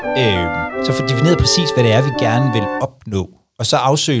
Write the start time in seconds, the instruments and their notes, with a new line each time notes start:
0.00 tuba B3, trombone D4, horn D5, trumpet G5
0.35 trumpet F5
0.69 trombone G4, horn C5, trumpet E5
0.76 tuba C4
1.09 horn A#4
1.40 tuba C#4, horn A4, trumpet A5
2.12 tuba D4, trombone F#4, horn D5
2.50 horn C5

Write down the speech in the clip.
øh, så få defineret præcis, hvad det er, vi gerne vil opnå, og så afsøge